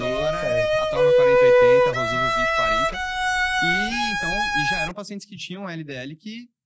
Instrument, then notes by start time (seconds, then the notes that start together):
violin
0.00 D#5
0.95 B4
1.93 E5
2.93 F#5
3.90 G#5